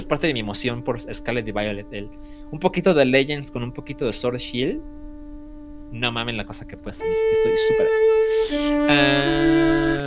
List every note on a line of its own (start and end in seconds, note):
0.00 7.00 D4
7.00 8.48 A4
8.49 9.23 D4
9.24 9.98 E4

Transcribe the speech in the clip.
es parte de mi emoción por Scarlet y Violet. El, un poquito de Legends con un poquito de Sword Shield. No mames la cosa que puede salir. Estoy súper ahí.